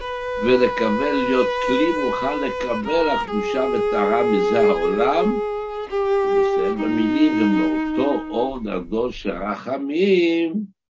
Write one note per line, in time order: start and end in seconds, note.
0.00 2.83 B4
2.84 3.27 A#4
3.27 5.88 G#4
5.90 6.76 G4
6.76 8.50 D#4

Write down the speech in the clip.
ולקבל, להיות כלי מוכן לקבל הקדושה וטהרה מזה העולם, הוא מסיים במילים, ומאותו אור גדול של רחמים,